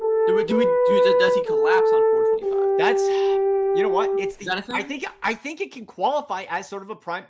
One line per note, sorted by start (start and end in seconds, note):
0.00 0.48 A4
0.48 1.45 B4
1.45 2.41 A4
2.41 4.35 G4